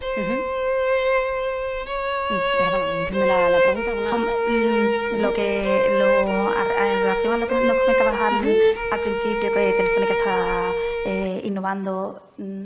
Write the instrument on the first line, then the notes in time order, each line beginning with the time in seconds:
violin
0.01 C5
1.86 C#5
3.13 C5
3.74 A#4
5.63 C5
6.26 A#4
7.48 C5
8.11 A#4
8.44 A4
8.75 A#4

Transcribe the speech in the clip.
Uh -huh. Perdón, no entiendo la, la pregunta. ¿Alguna? Como, lo que, lo, en relación a lo que nos comentabas al, uh -huh. al principio, que Telefónica está eh, innovando,